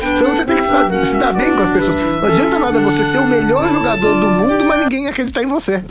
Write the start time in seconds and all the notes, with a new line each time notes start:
0.00 B3 D4 B4 G5
0.22 A4 F#5
0.45 C4 E4 G4 E5
0.66 B3 D4
0.88 A#3 C#4 F#4 F#5
1.12 E5
1.34 B3 D4 D5
1.57 F#3
1.77 G3 B4 E5
2.01 E3
2.22 A3 C#4 A4
2.67 D3 D4 F#5
3.56 C#4 E4 A5
3.97 F4 D5
4.04 D4
4.48 G4 G5
4.70 D4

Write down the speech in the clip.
Então você tem que se dar bem com as pessoas. Não adianta nada você ser o melhor jogador do mundo, mas ninguém acreditar em você.